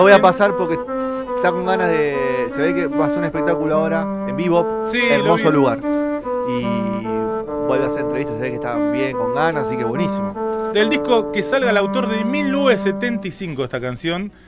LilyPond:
\new Staff \with { instrumentName = "bassoon" } { \time 4/4 \tempo 4 = 145 c'4 b4 c'4 b4 | a4 b4 cis'4 d'4 | d4 g2 a4 | b4 cis'4 d'4 b4 |
g4 a4 d2~ | d4 d'4 b4 a4 | g4 a4 d2 | g1 | }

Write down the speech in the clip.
voy a Racing. pasar porque está con ganas de. Se ve que va a hacer un espectáculo ahora en vivo. Sí, hermoso vi. lugar. Y vuelve a hacer entrevistas. Se ve que está bien, con ganas, así que buenísimo. Del disco que salga el autor de 1975 esta canción.